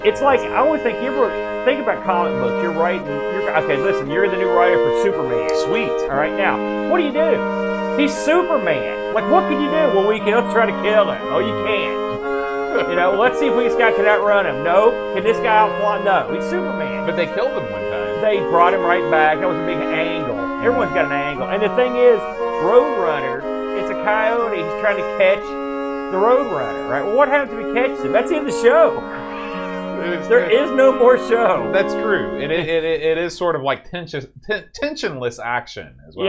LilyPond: <<
  \new Staff \with { instrumentName = "clarinet" } { \time 4/4 \tempo 4 = 59 c''2 ais'4 c''4 | d''4 dis''4 c''4 ais'4 | c''4 d''4 dis''2 | f''4 dis''8 cis''8 c''4 cis''4 |
ais'4 c''4 cis''4 dis''4 | f''4 dis''4 cis''4 dis''4~ | dis''4 f''2.~ | f''4 dis''2 cis''4 | }
  \new Staff \with { instrumentName = "violin" } { \time 4/4 gis'2 ais'4 gis'8 g'8 | f'4 g'4 dis'4 ais'4 | gis'2 ais'4 gis'4~ | gis'4 g'4 gis'2 |
ais'4. gis'8 g'8 f'8 dis'4 | cis'4 ais'2 gis'8 ais'8 | c''4 cis''2 gis'4 | ais'2 gis'8 fis'8 f'4 | }
  \new Staff \with { instrumentName = "trombone" } { \time 4/4 dis'1 | ais2 gis4 dis'4~ | dis'4 f'4 dis'8 cis'8 c'4 | cis'8 c'8 ais4 dis'4 f'4 |
dis'2 cis'4 gis'4 | f'4 fis'4 f'4 dis'4 | gis'2. cis'4~ | cis'2 c'4 gis4 | }
  \new Staff \with { instrumentName = "bassoon" } { \time 4/4 gis,4 gis4 g4 gis4 | ais4 dis4 gis4 g4 | gis4 g8 f8 g4 gis4 | cis4 dis4 gis4 f4 |
g4 gis4 ais4 c'4 | cis'4 fis8 gis8 ais4 c'4 | gis4 cis'4 cis4 cis'8 c'8 | ais8 gis8 fis4 gis4 cis4 | }
>>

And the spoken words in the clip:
It's like I always think you ever think about comic books. You're writing. You're okay. Listen, you're the new writer for Superman. sweet. All right, now what do you do? He's Superman. Like, what can you do? Well, we can. Let's try to kill him. Oh, you Mhm. can't. You know, let's see if we this guy can outrun him. Nope. Can this guy outfly? No, he's Superman. But they killed him one time. They brought him right back. That was a big angle. Everyone's Mhm. got an angle. And the thing is, Roadrunner, it's a coyote. He's trying to catch the Roadrunner, right? Well, what happens if he catches him? That's the end of the show. There is no more show. That's true. It, it, it, it is sort of like tension, ten, tensionless action, is what I'm